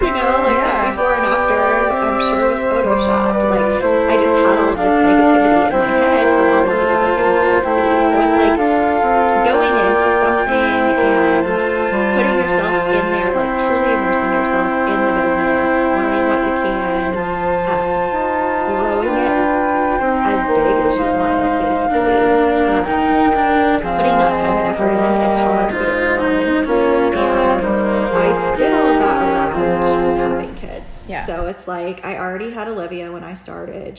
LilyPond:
<<
  \new Staff \with { instrumentName = "flute" } { \time 4/4 \tempo 4 = 63 e''4 g''4 e''4 d''4 | c''4 f''4 g''4 a''4 | g''4 f''4 g''2 | a''2 g''2~ |
g''2 a''2 | g''2 f''2 | g''4 f''8 dis''4. c''4 | cis''4 c''4 ais'4 gis'4 | }
  \new Staff \with { instrumentName = "flute" } { \time 4/4 c''4 d''4. c''4 b'8 | c''4 a'4 c''2~ | c''8 ais'8 a'4 d''4 c''4~ | c''1~ |
c''1 | b'4 c''2 ais'4~ | ais'4 gis'4 g'4 dis'4 | f'4 dis'8 gis'8 g'4 f'4 | }
  \new Staff \with { instrumentName = "cello" } { \time 4/4 g'2.~ g'8. f'16 | e'4 d'4 e'4 f'4 | e'4 f'2 e'4 | f'2 e'2~ |
e'2 f'2~ | f'4 dis'2 d'4 | dis'8 d'8 c'4 ais4 f'8 dis'8 | cis'8 c'8 ais4 dis'8 cis'8 c'4 | }
  \new Staff \with { instrumentName = "bassoon" } { \time 4/4 c'4 b4 c'4 g4 | a4 d'4 c'8 ais8 a8 ais8 | a4 d'8 c'8 ais4 c'8 ais8 | a8 g8 f4 c'2~ |
c'2 f4 dis'4 | d'4 c'8 ais8 gis4 ais4 | dis4 f4 g4 gis4 | ais8 gis8 g8 f8 dis4 f4 | }
>>